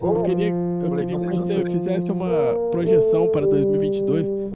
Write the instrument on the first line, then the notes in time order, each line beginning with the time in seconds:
tuba
0.01 F3
2.25 A#3
2.84 A3
3.39 G3